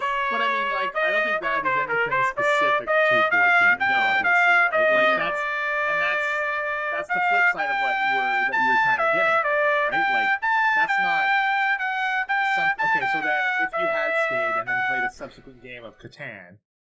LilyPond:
\new Staff \with { instrumentName = "trumpet" } { \time 4/4 \tempo 4 = 127 cis''2 dis''4 cis''8 c''8 | ais'8 c''8 d''4 dis''4 f''4 | g''4 f''4 dis''4 d''4~ | d''2. f''4 |
g''2 a''4 e''4 | d''4 g''4 a''4 g''4~ | g''4 fis''4 g''4 a''8 g''8 | fis''4 e''2 fis''4 | }